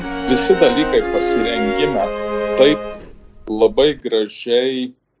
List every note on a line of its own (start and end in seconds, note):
0.00 0.49 A#3
0.00 0.51 C#4
0.00 0.99 A#4
0.00 0.98 F#5
0.49 0.99 C4
0.49 1.02 D#4
0.98 1.99 C#4
0.98 1.52 F4
0.98 1.49 G#4
0.98 1.98 F5
1.52 1.99 F#4
1.52 1.97 A#4
1.97 2.99 G#3
1.97 2.99 G#4
1.97 2.97 C5
1.97 3.00 D#5